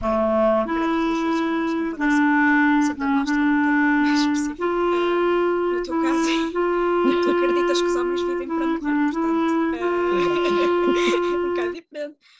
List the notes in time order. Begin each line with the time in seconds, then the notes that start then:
0.01 A3
0.66 E4
1.97 D4
2.95 C#4
3.24 D4
4.58 F4
5.87 E4
6.52 F4
8.46 E4
8.80 D4
9.12 E4
9.78 F4